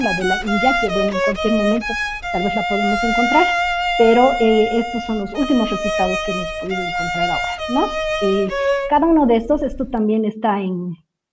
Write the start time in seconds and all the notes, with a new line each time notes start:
0.00 G#5
0.20 F#5
0.46 F5
0.88 D#5
1.12 C#5
1.35 D#5
1.80 G#5
2.22 F5
5.34 D#5
6.69 F5
7.58 D#5
8.49 C#5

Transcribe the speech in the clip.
La de la India, que bueno, en cualquier momento tal vez la podemos encontrar, pero eh, estos son los últimos resultados que hemos podido encontrar ahora, ¿no? Eh, cada uno de estos, esto también está en,